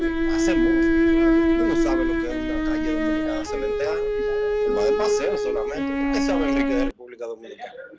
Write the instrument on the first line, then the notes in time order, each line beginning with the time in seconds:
viola
0.00 E4
2.28 D#4
3.45 G#4
5.75 C#4